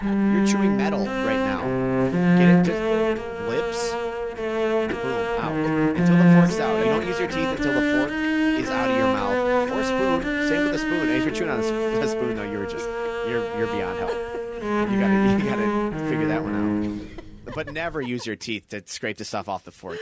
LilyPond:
\new Staff \with { instrumentName = "cello" } { \time 4/4 \tempo 4 = 113 g2 c'4 c4 | f4 a4 ais2~ | ais16 a4 ais4 dis4 f8.~ | f16 a4 ais8 c'8 d'4 dis'8.~ |
dis'16 c'4 b4 c'4 d'8.~ | d'16 dis'4 a2 ais8.~ | ais2.~ ais8 gis8 | g4 gis4 dis4 gis,4 | }